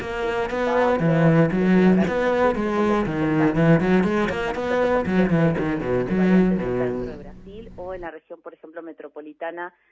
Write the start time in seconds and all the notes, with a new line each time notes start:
0.00 A#3
0.50 B3
0.99 E3
1.51 F#3
2.07 B3
2.55 G#3
3.05 D#3
3.55 E3
3.80 F#3
4.03 G#3
4.29 A#3
4.54 B3
5.06 F#3
5.30 E3
5.58 D#3
5.80 B2
6.09 F#3
6.57 B2